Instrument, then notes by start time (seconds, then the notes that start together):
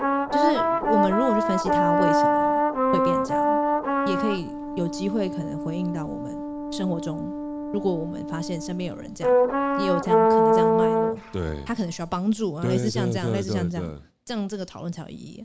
trombone
0.00 C#4
0.31 D4
0.54 E4
0.84 D4
1.09 E4
1.67 D4
2.73 C4
3.27 D4
3.84 C#4
4.39 D4
9.21 B3
9.50 C#4
10.05 A3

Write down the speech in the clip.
就是我们如果去分析他为什么会变这样，也可以有机会可能回应到我们生活中，如果我们发现身边有人这样，也有这样可能这样的脉络，对，他可能需要帮助啊，类似像这样，类似像这样，这样这个讨论才有意义。